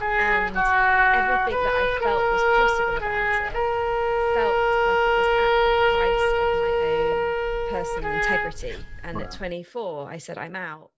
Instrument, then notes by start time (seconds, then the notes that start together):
oboe
0.00 G#4
0.55 F#4
1.51 B4
2.00 A#4
3.00 G#4
3.53 A#4
8.01 G#4